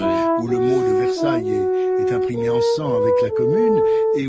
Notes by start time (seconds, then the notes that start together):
0.00 E4
0.47 F#4
1.16 E4
1.38 F#4
2.34 A#4
2.82 B4
3.28 A4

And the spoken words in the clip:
Oui. où le mot de Versailles est, est imprimé en sang avec la commune, et